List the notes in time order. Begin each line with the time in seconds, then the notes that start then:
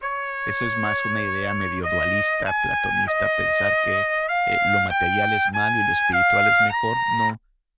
0.01 C#5
1.83 D#5
2.45 G#5
3.07 D#5
4.28 F5
4.90 G5
5.53 G#5
6.13 F5
6.70 A#5